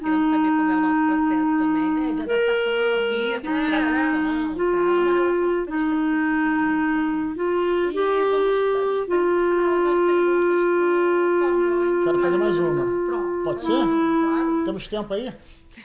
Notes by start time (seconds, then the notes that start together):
0.00 D#4
2.26 A#4
3.43 D#4
4.55 F4
5.67 D#4
7.35 F4
7.93 G4
9.07 F4
13.61 E4